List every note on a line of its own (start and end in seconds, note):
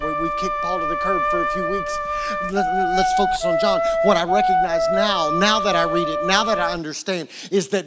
0.00 2.52 D5
2.54 3.38 F#5
3.40 4.24 E5
4.25 4.67 F#5
4.67 5.07 E5
5.07 6.76 D5